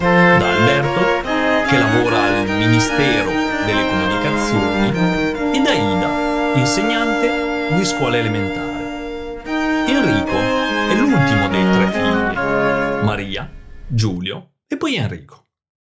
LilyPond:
<<
  \new Staff \with { instrumentName = "violin" } { \time 4/4 \tempo 4 = 146 c''4 f''4 cis''4 dis''4 | f''8 fis''8 gis''4 g''4 gis''4 | g''2 f''2 | g''4 f''2.~ |
f''1~ | f''2. g''4~ | g''4 gis''2 f''4 | dis''2 cis''2 | }
  \new Staff \with { instrumentName = "oboe" } { \time 4/4 a'4 c''4 ais'4 gis'4~ | gis'4 ais'2.~ | ais'4 c''2 ais'4~ | ais'1~ |
ais'1~ | ais'1~ | ais'4 c''2 gis'4 | ais'4 gis'8 fis'8 f'2 | }
  \new Staff \with { instrumentName = "saxophone" } { \time 4/4 f'2. dis'4 | cis'8 dis'8 f'4 dis'4 ais4 | dis'2. d'4 | dis'4 d'2.~ |
d'1~ | d'2. dis'4~ | dis'2. cis'4~ | cis'4 c'4 gis2 | }
  \new Staff \with { instrumentName = "cello" } { \time 4/4 f4 a4 ais4 c'4 | cis'4 d'4 dis'4 d'4 | dis'8 d'8 c'8 ais8 gis4. g8 | f8 dis8 ais2.~ |
ais1~ | ais2. dis'4 | cis'4 c'4 gis4 cis'4 | fis4 gis4 cis2 | }
>>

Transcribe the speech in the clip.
da Alberto, che lavora al Ministero delle Comunicazioni, e da Ida, insegnante di scuola elementare. Enrico è l'ultimo dei tre figli, Maria, Giulio e poi Enrico.